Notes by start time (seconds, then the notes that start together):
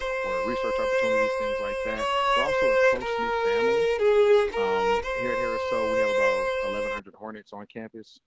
0.00 C5
1.97 C#5
2.46 C5
3.00 A#4
3.99 G#4
4.52 A#4
5.03 C5